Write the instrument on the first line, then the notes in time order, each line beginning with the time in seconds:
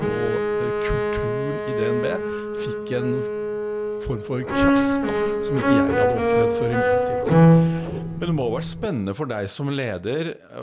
double bass
0.00 G#3
4.50 C#4
5.03 G#3
5.61 C#4
5.92 B3
6.17 A#3
6.71 B3
7.29 E3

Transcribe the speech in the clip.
Og kulturen i DNB fikk en form for kraft da, som ikke jeg hadde opplevd før i min tid. Men det må ha vært spennende for deg som leder.